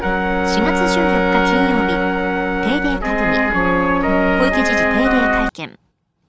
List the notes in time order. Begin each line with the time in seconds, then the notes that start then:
0.00 F#3 C#4 A#4 F#5
3.00 G#3 C4 G#4 D#5
3.52 F3 C#4 C#5
4.02 F#3 A#4 D#5
4.51 G#3 C4 G#4
5.03 F#4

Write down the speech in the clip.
4月14日金曜日、定例閣議。小池知事定例会見。